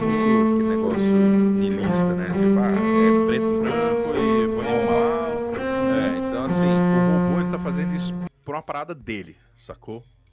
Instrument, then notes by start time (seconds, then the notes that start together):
double bass
0.00 A3
0.92 G3
1.85 F3
2.32 G3
2.75 A3
3.68 A#3
4.17 A3
4.62 A#3
5.57 C4
6.47 F3